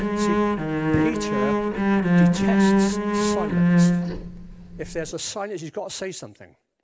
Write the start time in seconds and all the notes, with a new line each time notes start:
0.00 G#3
0.57 D#3
1.13 G#3
1.76 G3
2.03 F3
2.37 G3
2.90 G#3
3.50 F3